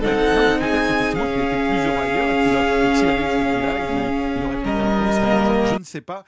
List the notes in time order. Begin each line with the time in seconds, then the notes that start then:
0.00 C4 D#4 A4 F#5
0.60 G#4 G#5
1.14 C#4 F5
4.62 G3 A#4 D#5
5.23 A#3